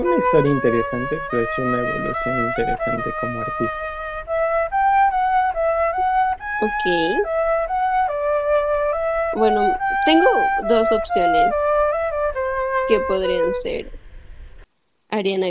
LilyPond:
\new Staff \with { instrumentName = "flute" } { \time 4/4 \tempo 4 = 141 b'4 cis''2 dis''4~ | dis''4 e''4 fis''8 e''8 dis''4~ | dis''2 e''4 g''4 | fis''4 e''4 fis''4 gis''4~ |
gis''4 e''4 fis''4 d''4~ | d''4 e''4 fis''4 g''4~ | g''4 e''4 f''4 d''4 | e''8 d''8 c''2 b'4 | }